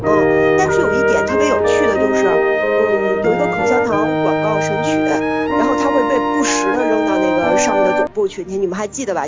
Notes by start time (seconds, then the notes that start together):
0.00 D#3 A#3 G4 D#5
0.65 G3 D#4 A#4
1.28 G#3 G#4 C5
1.63 A#3 D5
1.94 C4 G4 D#5
2.30 A#3
2.59 G#3 C5
2.89 G3 A#4
3.23 F3 G#4 F5
3.55 A#3 D4 A#4
3.87 D#3 D#4 G5
4.83 D#4
5.20 G#5
5.46 D4 F4 A#5
6.45 G#5
6.76 D#4 G5
7.11 C5
7.42 B3 D4 D5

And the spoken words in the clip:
嗯，但是有一点特别有趣的就是，嗯，有一个口香糖广告神曲。然后他会被不时的扔到那个上面的总部去，你你们还记得吧？